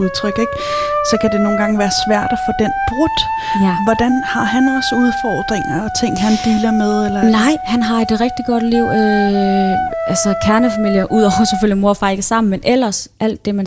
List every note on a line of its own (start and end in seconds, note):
0.00 0.56 C#5
0.56 1.14 D5
1.14 1.72 E5
1.74 2.62 F#5
2.62 2.89 G5
2.89 4.06 A5
4.08 5.80 G5
5.80 8.71 F#5
8.71 9.30 G5
9.32 9.89 F#5
9.89 11.05 E5
11.07 11.65 F#5